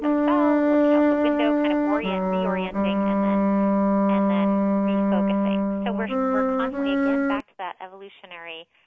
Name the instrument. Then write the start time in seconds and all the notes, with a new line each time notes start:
bassoon
0.00 D4
2.03 F#3
2.73 G3
6.07 C4
6.71 C#4